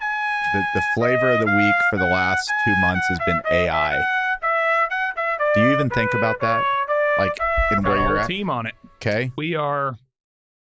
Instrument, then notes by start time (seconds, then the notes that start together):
trumpet
0.00 G#5
1.00 D#5
1.45 F5
1.95 F#5
2.47 G#5
2.94 F#5
3.19 E5
3.44 D#5
3.72 E5
3.90 F#5
4.41 E5
4.89 F#5
5.16 E5
5.38 D5
5.90 B4
6.40 C#5
6.87 D5
7.38 E5
7.83 C#5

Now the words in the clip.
The the flavor of the week for the last 2 months has been AI. Do you even think about that? Like in where you're at? team on it. Okay. We are